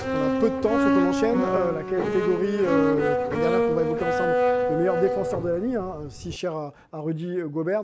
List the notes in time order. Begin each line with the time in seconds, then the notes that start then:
0.00 C4
0.66 C#4
1.32 F#3
2.02 G#3
2.65 C#4
2.98 B3
3.33 A#3
3.99 B3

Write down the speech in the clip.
On a peu de temps, il faut qu'on enchaîne. la catégorie, la dernière qu'on va évoquer ensemble, le meilleur défenseur de l'année, hein, si cher à, Rudy Gobert.